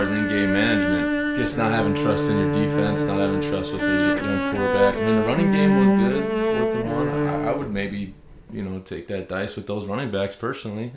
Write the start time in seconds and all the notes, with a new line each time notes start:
0.00 D4
1.51 D3
3.79 D4
4.19 C#4
4.55 B3
4.94 A3
5.35 G3
6.11 A3
6.85 D3